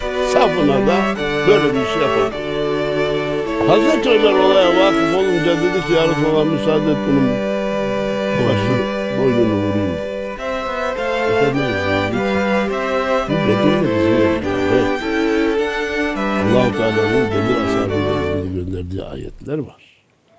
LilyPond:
<<
  \new Staff \with { instrumentName = "violin" } { \time 4/4 \tempo 4 = 104 d''4. e''8 fis''4 e''4 | d''2 cis''4 d''4 | e''4 fis''2 d''4~ | d''1~ |
d''2 e''4 f''4 | g''4 f''4 e''4 d''4 | c''4 g''2 fis''4 | e''8 fis''16 g''16 fis''4 e''4 d''4 | }
  \new Staff \with { instrumentName = "violin" } { \time 4/4 b'4. cis''8 d''4 cis''4 | a'1~ | a'2. b'4~ | b'1~ |
b'2 c''2 | d''4 b'4 c''4 b'4 | a'4 g'4 a'2 | b'4 a'4. g'8 fis'4 | }
  \new Staff \with { instrumentName = "viola" } { \time 4/4 fis'4 g'4 a'4. g'8 | fis'2 e'4 d'4 | e'4 d'2.~ | d'4 g'2.~ |
g'2. a'4 | g'2.~ g'8 f'8 | e'4 d'4 e'4 d'4~ | d'2 cis'4 a4 | }
  \new Staff \with { instrumentName = "cello" } { \time 4/4 b4 g4 d4 a4 | d2 a4 b4 | cis'4 d'4 d4 g4~ | g1~ |
g2 c'8 b8 a4 | b4 g4 c'4 g4 | a4 b4 cis'4 d'4 | g4 a4 a,4 d4 | }
>>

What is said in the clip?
Safına da böyle bir işi yapabilir. Hazreti Ömer olaya vakıf olunca dedi ki ya Resulallah müsaade et bunun başını, Boynunu. boynunu vurayım dedi. Efendimiz buyurdu ki bu Bedir de bizimle beraberdi. Allahu Teala'nın Bedir ashabıyla ilgili gönderdiği ayetler var.